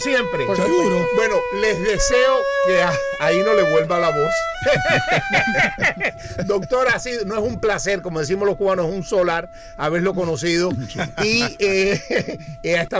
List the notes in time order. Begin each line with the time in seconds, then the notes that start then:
0.00 B4
1.95 C#5
3.20 D5
3.90 E5
4.54 F#5
5.17 G5
5.80 E5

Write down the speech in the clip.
siempre. Por Seguro. supuesto. Bueno, les deseo que a- ahí no le vuelva la voz. Doctor, ha sido, no es un placer, como decimos los cubanos, es un solar haberlo conocido. y eh, eh, a esta